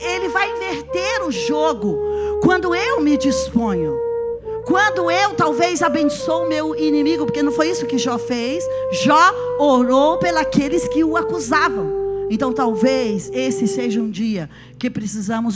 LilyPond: \new Staff \with { instrumentName = "horn" } { \time 4/4 \tempo 4 = 136 ais'2 c''4 ais'4 | gis'2 ais'4 c''4 | ais'2 a'8 b'8 c''4 | ais'4 d''4 c''4 ais'4~ |
ais'2. c''4~ | c''4 b'4 c''2 | b'4 a'4 g'2 | a'2 g'2 | }